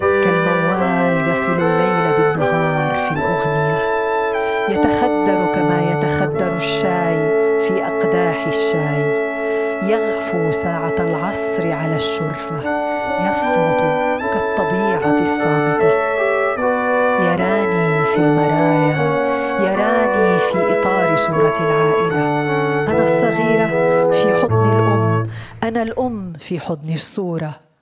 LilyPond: <<
  \new Staff \with { instrumentName = "trumpet" } { \time 4/4 \tempo 4 = 76 d''4 e''4 fis''4 g''4 | a''4. g''8 fis''2 | e''1~ | e''1 |
fis''4 g''4 a''4 fis''4 | e''4 d''4 e''4 fis''4~ | fis''4 d''4 e''4 cis''4 | fis''4 e''4. d''8 cis''4 | }
  \new Staff \with { instrumentName = "horn" } { \time 4/4 b'4 c''2 d''4 | a'1~ | a'1~ | a'1~ |
a'4 b'4 a'4. d''8 | cis''4 b'4 a'4. b'8 | cis''4 b'2 a'4~ | a'2 gis'4 e'4 | }
  \new Staff \with { instrumentName = "trombone" } { \time 4/4 g'2 a'4 g'8 fis'8 | e'2 d'2 | cis'1~ | cis'1 |
d'2 e'4 d'8 a'8~ | a'8 g'8 fis'4 e'4 d'4 | cis'4 fis'4 e'2 | d'8 cis'8 b8 a8 b4 a4 | }
  \new Staff \with { instrumentName = "tuba" } { \time 4/4 g4 c'4 b8 a8 b4 | cis'2 d'4 d4 | a1~ | a1 |
d'8 cis'8 b4 cis'4 d'4 | a4 b4 cis'4 d'4 | ais4 b8 a8 gis4 a4 | d4 e2 a,4 | }
>>